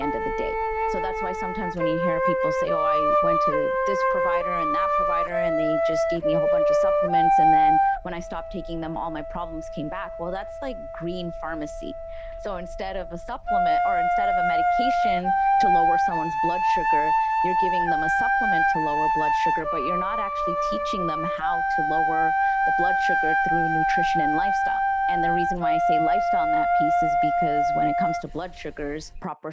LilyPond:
\new Staff \with { instrumentName = "flute" } { \time 4/4 \tempo 4 = 68 a'2 c''4 d''4 | c''4 d''4 e''4 d''4 | g''4 e''2.~ | e''2.~ e''16 f''8.~ |
f''4~ f''16 g''4 a''4.~ a''16~ | a''16 g''4 a''4 d''4.~ d''16~ | d''16 g''2.~ g''8.~ | g''4 f''2. | }